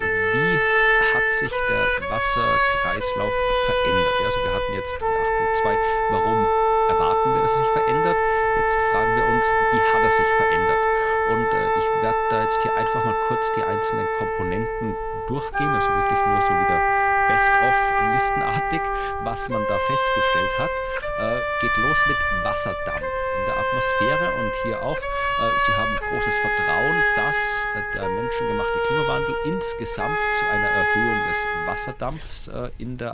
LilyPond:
\new Staff \with { instrumentName = "oboe" } { \time 4/4 \tempo 4 = 60 a'4. b'8 cis''4 b'4~ | b'4 a'2.~ | a'1~ | a'2.~ a'8 g'8~ |
g'2.~ g'8 c''8~ | c''4 d''2 c''4~ | c''4 cis''4 gis'2 | ais'2 gis'2 | }